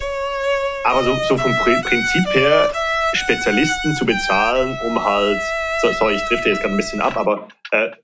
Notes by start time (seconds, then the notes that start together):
0.00 C#5
0.89 D#5
1.37 E5
1.82 F#5
2.25 D5
2.74 E5
3.14 F#5
4.08 G5
4.55 E5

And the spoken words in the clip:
aber so, so vom Prinzip her, Spezialisten zu bezahlen, um halt, sorry, ich drifte jetzt gerade ein bisschen ab, aber äh,